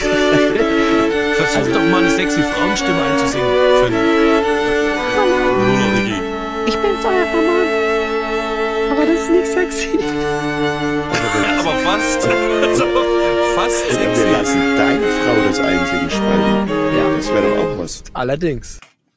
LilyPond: <<
  \new Staff \with { instrumentName = "violin" } { \time 4/4 \tempo 4 = 108 d''4 e''4 fis''4 g''4 | fis''2 d''4 e''4 | fis''2 g''4 e''4~ | e''1~ |
e''2 fis''2 | f''4 g''4 f''8 dis''8 d''4~ | d''4 dis''4 f''4 fis''4 | f''4 dis''4 cis''4 c''4 | }
  \new Staff \with { instrumentName = "violin" } { \time 4/4 a'1~ | a'8 b'8 cis''4 b'4 a'4~ | a'4 b'2 a'4~ | a'1~ |
a'1~ | a'4 c''2 ais'4~ | ais'4 gis'2.~ | gis'4 ais'4 gis'8 g'8 gis'4 | }
  \new Staff \with { instrumentName = "viola" } { \time 4/4 fis'4 e'4 d'4 e'4 | d'4 cis'4 fis'4 e'4 | d'2. cis'4~ | cis'1~ |
cis'2 d'2~ | d'4 dis'4 f'2~ | f'4 dis'4 cis'4 dis'4 | cis'4 ais4 dis'2 | }
  \new Staff \with { instrumentName = "cello" } { \time 4/4 d'4 cis'4 d'4 cis'4 | d'4 ais4 b4 cis'4 | d'4 b4 g4 a4~ | a1~ |
a2 d2 | d'4 c'8 ais8 a4 ais4~ | ais4 c'4 cis'4 c'4 | cis'4 g4 dis4 gis4 | }
>>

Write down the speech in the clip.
Versuch Also- doch mal eine sexy Frauenstimme einzusingen für ein äh, äh, Hallo. Lullerigi. Ich bin's, euer Ramon. Aber das ist nicht sexy. Oder wir lassen, Aber fast. Oder- also, oder- fast oder wir sexy. lassen deine Frau das einsingen, Spaldi. Ja, Das wäre doch auch was, allerdings.